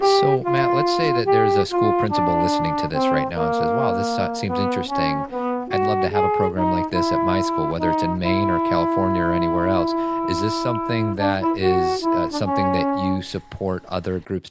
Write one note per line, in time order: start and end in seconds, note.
0.00 0.39 G4
0.41 1.23 F4
1.23 1.65 G4
1.68 2.07 F4
2.07 2.90 D4
2.90 3.32 C4
3.33 4.46 A#3
4.46 4.86 B3
4.86 5.27 C#4
5.29 5.68 B3
5.68 6.09 F#4
6.10 6.51 G#4
6.53 6.90 D#4
6.90 7.73 E4
7.76 8.18 D#4
8.19 11.16 E4
11.16 11.36 D4
11.38 11.59 E4
11.59 11.99 F#4
11.99 12.30 E4
12.30 12.41 D4
12.42 13.25 C#4